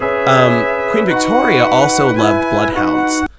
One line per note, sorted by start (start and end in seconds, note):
0.00 1.06 C#4
0.00 1.07 G#4
0.00 3.26 B4
0.00 1.08 E5
1.06 2.15 D#4
1.06 2.17 F#4
1.06 2.16 F#5
2.16 2.72 E4
2.16 2.73 E4
2.16 2.70 G#5
2.73 3.26 D#4
2.73 3.26 F#4
2.73 3.26 F#5